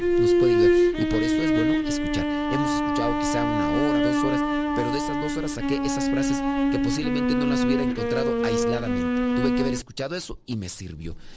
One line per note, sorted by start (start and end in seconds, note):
0.00 0.93 F4
0.93 1.83 D#4
1.83 5.58 D4
5.59 6.99 C#4
7.02 7.96 B3
7.96 8.85 A#3
8.85 9.78 B3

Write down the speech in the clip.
nos puede ayudar. Y por eso es bueno escuchar. Hemos escuchado quizá una hora, dos horas, pero de esas dos horas saqué esas frases que posiblemente no las hubiera encontrado aisladamente. Tuve que haber escuchado eso y me sirvió.